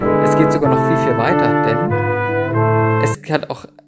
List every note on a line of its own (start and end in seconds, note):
0.00 0.62 D3
0.00 0.62 G#3
0.00 0.61 B3
0.00 0.61 E4
0.61 1.26 C3
0.61 1.26 A3
0.61 1.24 E4
0.61 1.89 A4
1.26 1.88 D3
1.26 1.90 D4
1.26 2.21 F4
1.88 2.51 G#2
1.88 2.53 B3
1.88 2.52 B4
2.24 3.14 E4
2.51 3.14 A2
2.51 3.14 A3
2.51 3.14 C5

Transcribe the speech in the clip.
Es geht sogar noch viel, viel weiter, denn es hat auch